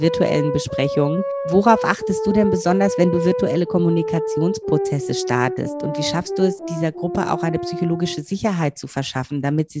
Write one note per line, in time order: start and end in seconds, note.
0.00 0.66 B4
0.67 1.63 C#5
1.63 1.96 B4
1.99 2.64 A4
2.64 3.63 B4
3.63 4.62 A4
4.62 4.95 G4
4.95 5.60 F#4
5.60 6.25 D4
6.25 6.58 G4
6.59 6.92 E4
6.94 8.26 F4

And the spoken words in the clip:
virtuellen Besprechungen. Worauf achtest du denn besonders, wenn du virtuelle Kommunikationsprozesse startest? Und wie schaffst du es, dieser Gruppe auch eine psychologische Sicherheit zu verschaffen, damit sie